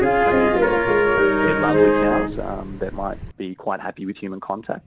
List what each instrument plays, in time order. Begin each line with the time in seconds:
0.00 tuba C#4, cello F4, trumpet G#4, flute F5
0.30 tuba C4, flute D#5
0.56 tuba A#3, trumpet A#4, flute C#5
0.87 tuba G#3
1.16 tuba G3, cello D#4
1.44 tuba D#3
1.70 tuba G#3, trumpet G#4, flute C5